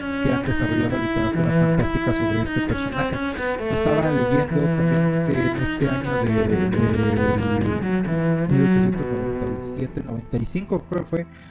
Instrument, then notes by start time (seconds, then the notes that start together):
cello
0.00 C#4
0.46 D#4
0.90 E4
1.34 E3
1.81 E4
2.46 D#4
2.71 C#4
2.92 C4
3.13 C#4
3.37 B3
3.58 A3
4.03 B3
4.49 E3
5.34 E4
5.58 D#4
5.84 C#4
6.04 B3
6.27 A3
6.50 F#3
6.74 G#3
6.94 A#3
7.16 B3
7.39 A#3
7.62 G#3
7.82 F#3
8.06 E3
8.49 F#3
8.95 B2